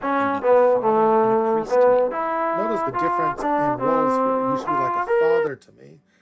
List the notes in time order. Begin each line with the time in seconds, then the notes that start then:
0.01 C#4
0.41 B3
0.81 A3
1.69 B3
2.11 E4
2.93 F4
3.41 D4
3.78 C4
4.66 F4
5.07 A#4